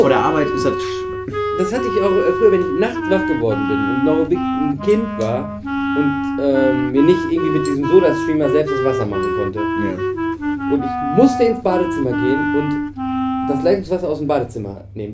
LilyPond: \new Staff \with { instrumentName = "clarinet" } { \time 4/4 \tempo 4 = 139 fis'2. gis'4 | fis'2~ fis'8. e'16 dis'4 | cis'2 c'4 gis4~ | gis4 cis'2 d'4 |
e'4 fis'4 e'4. fis'8 | g'4 fis'4 e'4 fis'8 e'8 | d'8 cis'8 b2 e'4 | d'2 c'2 | }